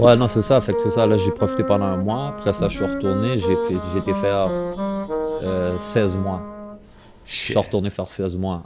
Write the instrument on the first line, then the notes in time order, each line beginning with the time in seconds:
bassoon
0.00 G#3
0.69 A#3
1.36 C4
2.07 G#3
2.72 C#4
3.02 C4
3.40 A#3
3.71 G#3
4.04 G3
4.43 F3
4.76 G3
5.07 D#3
5.44 G#3